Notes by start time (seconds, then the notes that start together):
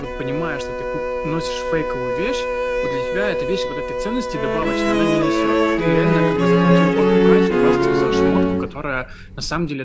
0.00 B3 F#4 B4 D#5
4.33 A3
4.62 G#3 E4 E5
4.93 D#5
5.21 A3 C#5
5.48 A4
5.76 E3 G#4 B4
6.10 D#4
6.36 F3 C#4 C#5
6.92 F#3 A4
7.22 F#4
7.50 C#3 B3 F4 G#4
7.80 A3 F#4
8.09 F#2 C#4